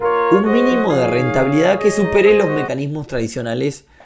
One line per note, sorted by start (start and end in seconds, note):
0.00 0.44 A#3
0.00 0.43 F4
0.00 0.44 A#4
0.00 0.45 C#5
0.43 0.67 G#3
0.43 0.88 F#4
0.43 0.90 C5
0.43 0.89 D#5
0.69 0.90 F#3
0.88 1.12 F3
0.88 2.01 G#4
0.88 2.23 C#5
0.88 1.79 F5
1.12 1.35 D#3
1.35 1.79 C#3
1.79 2.68 G#3
1.79 2.68 D#5
2.02 2.24 D#4
2.23 2.47 G#4
2.23 2.68 C5
2.47 2.68 F#4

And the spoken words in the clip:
un mínimo de rentabilidad que supere los mecanismos tradicionales